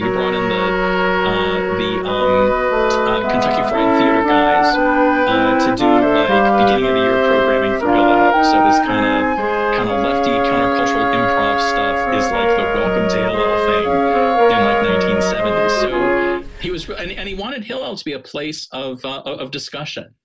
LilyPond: <<
  \new Staff \with { instrumentName = "flute" } { \time 4/4 \tempo 4 = 117 cis''1 | dis''2~ dis''16 e''4.~ e''16~ | e''16 fis''4 g''2 f''8 e''16~ | e''16 f''4 e''2 f''8.~ |
f''16 g''4 gis''2 f''8.~ | f''1~ | f''4 dis''2 f''4~ | f''4 dis''2 cis''4 | }
  \new Staff \with { instrumentName = "oboe" } { \time 4/4 ais'1 | b'2.~ b'16 a'8.~ | a'4~ a'16 b'2 a'8 c''16~ | c''8. b'8 c''2 ais'8.~ |
ais'4~ ais'16 gis'4 c''4 cis''8.~ | cis''1~ | cis''2 c''4 cis''4~ | cis''2 c''4 gis'4 | }
  \new Staff \with { instrumentName = "clarinet" } { \time 4/4 fis'1~ | fis'2~ fis'16 b4 e'8.~ | e'16 d'2 e'4 f'8 a'16~ | a'16 g'2. f'8.~ |
f'16 dis'2 gis'4.~ gis'16~ | gis'1 | ais'2 gis'2 | ais'2 gis'8. fis'16 f'4 | }
  \new Staff \with { instrumentName = "bassoon" } { \time 4/4 fis1~ | fis16 b4 a4 gis4 cis'8.~ | cis'16 d'4 b4 c'4 d'8.~ | d'16 g4 c'2 d'8.~ |
d'16 dis'4 c'4 gis4 cis'8.~ | cis'2.~ cis'8 c'8 | ais8 gis8 fis4 gis4 cis'8 c'8 | ais8 gis8 fis4 gis4 cis4 | }
>>